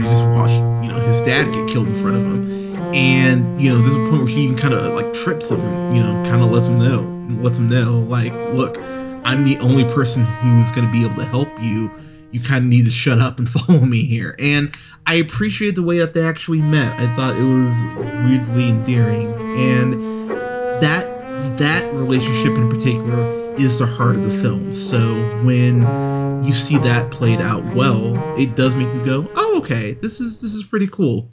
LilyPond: \new Staff \with { instrumentName = "double bass" } { \time 4/4 \tempo 4 = 65 ais,4 ais8 a8 g4 f4 | a4 ais4 f2~ | f4 ais8 c'8 d'8 ais8 dis'4~ | dis'4 dis2.~ |
dis2 dis'4. d'8 | c'8 ais8 a4 b4 c'8 ais8 | a4 ais8 gis8 g4 gis4 | cis4 dis8 f8 g8 dis8 gis4 | }